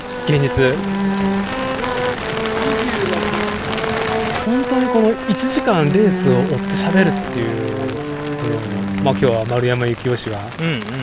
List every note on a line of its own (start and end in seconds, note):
0.00 0.72 B3
0.73 1.45 G3
1.45 1.79 C4
1.79 2.15 B3
2.18 2.87 A3
2.87 3.59 G#3
3.60 4.33 A3
4.36 5.06 B3
5.06 5.78 C4
5.78 6.49 F#3
6.49 7.22 G3
7.24 7.94 C3
7.94 8.63 D3
8.63 9.35 G2